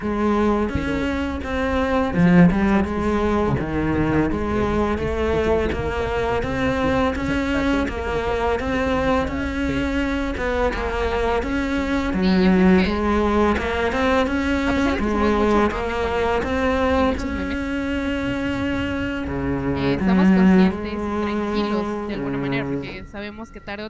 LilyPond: \new Staff \with { instrumentName = "cello" } { \time 4/4 \tempo 4 = 84 gis4 cis'4 c'4 f8 g8 | gis4 dis4 gis4 a4 | ais4 c'4 cis'4 ais4 | c'4 cis'4. b8 ais4 |
cis'4 fis4 gis4 ais8 c'8 | cis'4 gis4 ais4 c'4 | cis'2. cis4 | fis4 gis2 cis4 | }